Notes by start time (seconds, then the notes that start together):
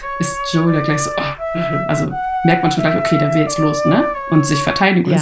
0.01 C#5
0.66 D5
1.38 E5
2.09 F#5
2.77 E5
3.45 D5
4.14 C#5